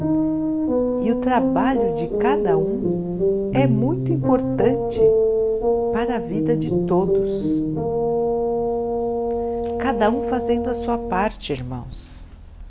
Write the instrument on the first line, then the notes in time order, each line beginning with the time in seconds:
tuba
0.00 D#4
0.67 B3
1.37 C4
1.74 A#3
2.11 G#3
2.45 G3
2.83 F3
3.18 G3
3.52 C3
4.23 C4
4.59 A#3
4.95 A3
5.61 A#3
6.30 D#3
6.69 F3
7.06 G3
7.40 D#3
7.76 A#3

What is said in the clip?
e o trabalho de cada um é muito importante para a vida de todos. Cada um fazendo a sua parte, irmãos